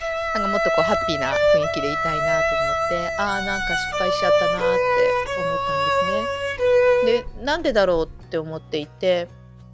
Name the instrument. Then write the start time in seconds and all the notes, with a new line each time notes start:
violin
0.00 E5
1.31 D5
1.63 E5
3.26 F#5
3.92 D5
4.59 B4
5.26 C#5
6.58 B4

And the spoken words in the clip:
なんかもっとこうハッピーな雰囲気でいたいなと思ってああなんか失敗しちゃったなって思ったんですね。でなんでだろうって思っていて、